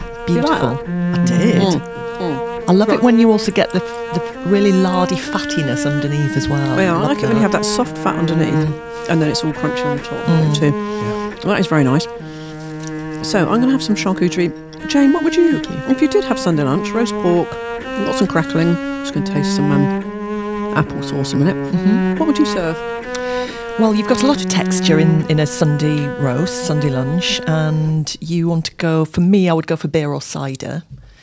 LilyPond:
\new Staff \with { instrumentName = "cello" } { \time 4/4 \tempo 4 = 69 ais4 f4 ais4 a4 | ais4 c'4 d'4 dis'4 | gis4 dis4 ais4 b8 ais8 | gis4 ais4 dis2~ |
dis4 dis'4 c'4 gis4 | ais8 c'8 cis'4 g4 gis4 | cis4 fis8 gis8 ais8 b8 ais8 gis8 | fis4 b2. | }